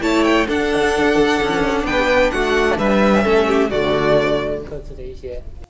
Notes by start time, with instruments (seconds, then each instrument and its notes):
0.00 cello A3, viola E4, violin C#5 A5
0.23 violin G5
0.47 viola D4, cello D4, violin A4 F#5
1.42 cello C#4
1.83 cello B3, violin B4 G5
2.30 cello A3, violin F#4 F#5
2.77 cello G3, violin B4 E5
3.22 cello A3, viola C#4, violin A4
3.47 violin G4
3.70 cello D3, viola A3, violin F#4 D5